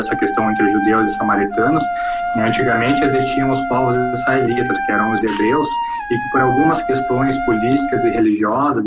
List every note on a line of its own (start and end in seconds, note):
0.00 1.50 G5
1.50 4.47 F5
4.47 5.22 G5
5.25 5.99 A#5
5.99 6.36 G#5
6.36 6.73 G5
6.73 8.23 F5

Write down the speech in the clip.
essa questão entre judeus e samaritanos. Né? Antigamente existiam os povos israelitas, que eram os hebreus, e que por algumas questões políticas e religiosas,